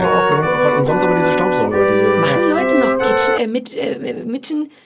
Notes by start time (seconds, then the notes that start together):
0.00 F#3 F#4 A#4 C#5
0.41 B3 B4 D5
0.86 D4 F#4 B4
1.70 G3 G4 B4 D5
2.53 C4 C5 E5
2.98 B3 A4 F#5
3.20 A3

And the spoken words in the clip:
glaube auch, bin jetzt auch gerade, und sonst aber diese Staubsauger, diese, Machen Leute noch Kitchen, äh, mit, äh, Mitchen,